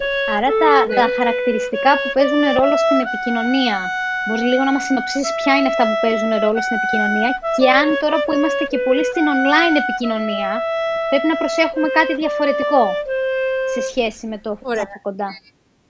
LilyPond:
\new Staff \with { instrumentName = "clarinet" } { \time 4/4 \tempo 4 = 138 cis''4 a'4 b'2 | cis''4 d''4 e''4 fis''4~ | fis''1 | e''2. fis''4~ |
fis''4 e''8 d''8 cis''8 d''8 cis''4 | b'4 fis''2 e''4~ | e''2. c''4 | d''2 c''2 | }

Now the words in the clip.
Άρα τα, Ναι. τα χαρακτηριστικά που παίζουν ρόλο στην επικοινωνία. Μπορείς λίγο να μας συνοψίσεις ποια είναι αυτά που παίζουν ρόλο στην επικοινωνία και αν τώρα που είμαστε και πολύ στην online επικοινωνία, πρέπει να προσέχουμε κάτι διαφορετικό σε σχέση με το Ωραία. από κοντά.